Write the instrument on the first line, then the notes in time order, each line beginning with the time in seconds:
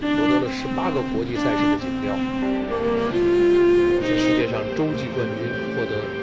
viola
0.02 D4
0.43 C4
1.35 D4
1.79 C4
2.69 A#3
3.12 F4
4.01 D#4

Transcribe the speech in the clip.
夺得了十八个国际赛事的锦标。是世界上洲际冠军获得